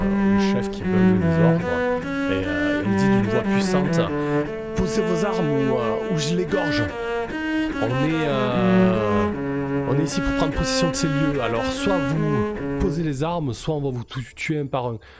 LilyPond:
\new Staff \with { instrumentName = "cello" } { \time 4/4 \tempo 4 = 148 g2 fis4 e4 | b4 cis'4 d'4 g4 | a8 g8 fis8 e8 d4 a4~ | a1 |
d'4 ais4 dis'4 cis'8 c'8 | ais8 gis8 fis4 gis4 cis4~ | cis4 cis'4 c'4 cis'4 | ais8 c'8 cis'4 gis4 cis4 | }